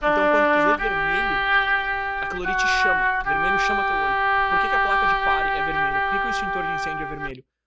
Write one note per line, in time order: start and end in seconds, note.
0.01 0.77 D4
0.77 2.40 G4
2.43 3.24 F#4
3.24 7.29 G4